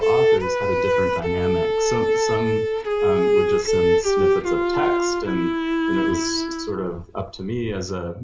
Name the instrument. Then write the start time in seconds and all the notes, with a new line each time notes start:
violin
0.00 A4
0.40 B4
1.22 A4
2.83 G#4
3.66 A4
4.03 G4
4.44 F4
5.24 E4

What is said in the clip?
authors had a different dynamic. Some some um, would just send snippets of text, and then it was sort of up to me as a,